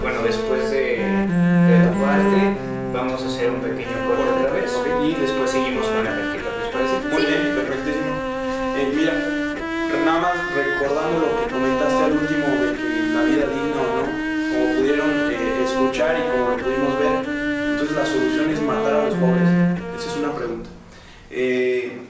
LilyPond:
\new Staff \with { instrumentName = "cello" } { \time 4/4 \tempo 4 = 94 a4. g8 f4 g4 | c2 c'4 b4 | c'4 a8 d'8 ais8 c'8 d'4 | c'2 d'4 e'4 |
f'4 ais4 c'4 d'4 | dis'4 ais4 dis'4~ dis'16 d'8. | c'4 b4 c'4 d'4 | dis'4 a4 f4 ais4 | }